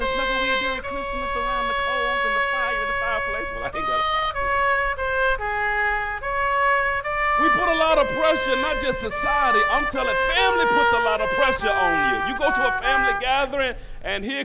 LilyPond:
\new Staff \with { instrumentName = "oboe" } { \time 4/4 \tempo 4 = 145 c''2 cis''2~ | cis''1~ | cis''4 dis''4. cis''4. | c''4 gis'2 cis''4~ |
cis''4 d''2 c''4~ | c''2 d''2 | c''4 ais'2 c''4 | g'2 fis'4 g'4 | }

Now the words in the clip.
to snuggle with during Christmas around the coals and the fire in the fireplace? Well, I ain't got a fireplace. We put a lot of pressure, not just society. I'm telling family puts a lot of pressure on you. You go to a family gathering, and here